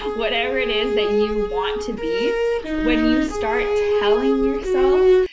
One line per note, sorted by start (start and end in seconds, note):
0.00 1.97 G#4
1.97 2.63 A#4
2.63 3.29 D#4
3.30 4.62 G#4
4.64 5.26 F#4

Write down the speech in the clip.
Whatever it is that you want to be, when you start telling yourself